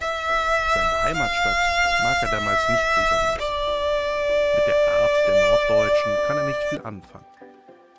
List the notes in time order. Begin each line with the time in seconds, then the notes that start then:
0.00 E5
1.14 F5
2.24 E5
3.39 D5